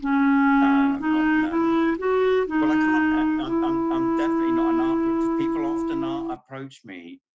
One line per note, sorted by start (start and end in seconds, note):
0.00 0.98 C#4
0.98 1.48 D#4
1.48 1.97 E4
1.98 2.46 F#4
2.46 3.44 D#4
3.44 6.36 E4